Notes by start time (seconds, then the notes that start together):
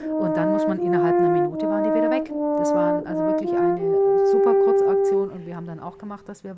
0.00 D#4
0.76 F4
1.49 D#4
2.29 D4
3.06 D#4
3.43 F4
3.78 G4